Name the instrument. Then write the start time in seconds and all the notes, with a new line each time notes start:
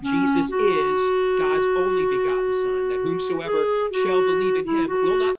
clarinet
0.00 C#4
0.48 F#4
3.43 G#4
3.90 F#4
4.63 E4
4.86 F#4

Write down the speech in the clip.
Jesus is God's only begotten Son, that whomsoever shall believe in him will not